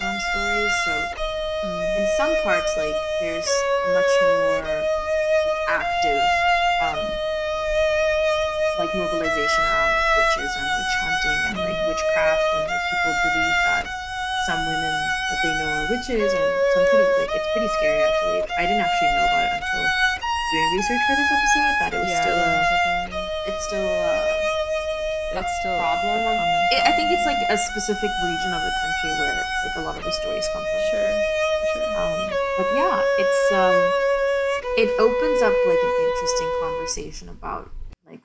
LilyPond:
\new Staff \with { instrumentName = "violin" } { \time 4/4 \tempo 4 = 52 f''4 dis''2 cis''4 | dis''4 f''4 dis''2 | e''4 fis''4 dis''4 f''4 | fis''2 cis''4 dis''4 |
f''4 fis''8 ais''8 gis''4 f''4 | dis''2 f''2 | fis''2 dis''2 | cis''2 b'2 | }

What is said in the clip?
on stories. So Mm. in some parts like there's a much more like active um like mobilization around like witches and witch hunting and like witchcraft and like people believe that some women that they know are witches and some pretty like it's pretty scary actually i didn't actually know about it until doing research for this episode that it was yeah, I still didn't know a about that either. it's still a It's still problem. A common it- I think it's like a specific region of the country where like a lot of the stories come from. sure, sure. Um, but yeah, it's um, it opens up like an interesting conversation about like